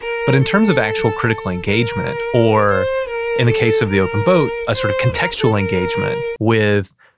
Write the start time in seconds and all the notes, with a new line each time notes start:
0.01 A#4
0.40 A4
1.65 A#4
2.69 C5
3.07 A#4
3.46 A4
3.87 A#4
4.73 C5
5.12 A#4
5.39 A4
5.54 A#4